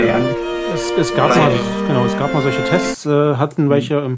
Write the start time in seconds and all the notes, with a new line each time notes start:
0.00 A#3 F4 A#4 D5
0.42 D#5
0.75 D5
1.12 G#3
1.48 G3 A#3 D#5
2.21 A3 C4 C5 F5